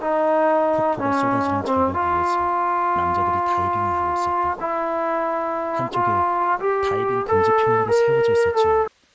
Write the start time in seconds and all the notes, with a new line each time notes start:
0.00 D#4
0.98 C#4
1.65 C4
1.93 F4
4.60 E4
5.93 F4
6.59 G4
7.28 A4
7.88 A#4
8.54 A4